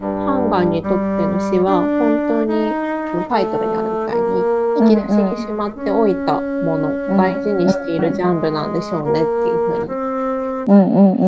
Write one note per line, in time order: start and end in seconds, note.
0.00 0.81 G2
0.83 1.65 G3
1.66 2.47 D4
2.47 3.30 D#4
3.30 4.09 A3
4.09 4.92 A#3
4.94 5.75 G#3
5.75 8.21 C#4
8.21 9.03 G#3
9.04 9.86 A#3
9.87 10.67 C4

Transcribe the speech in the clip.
ハンガンにとっての詩は本当にそのタイトルにあるみたいに引き出しにしまっておいたもの、うん大事にしているジャンルなんでしょうねっていうふうにうんうん